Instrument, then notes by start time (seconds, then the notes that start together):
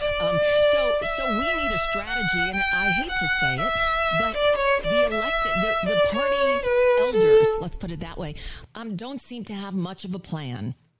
violin
0.00 D5
1.01 E5
2.06 F#5
2.52 G5
3.08 F#5
3.57 E5
4.34 D5
4.55 C#5
4.84 D5
5.10 E5
5.86 D5
6.13 C#5
6.62 B4
7.12 A4